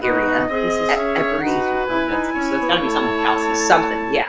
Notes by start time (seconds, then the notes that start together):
0.00 B3 D#4 F#4 D#5
0.48 C4 G#4 D#5
0.94 C#4 C#5 E5
1.38 D#4 F#4 F#5
1.45 B4
1.85 E4 G#5
2.09 D#4
2.34 C#4 C#5
2.59 B3
2.81 A3 A5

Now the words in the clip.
area. increases every- increases your bone density. So it's got to be something with calcium. Something, yeah.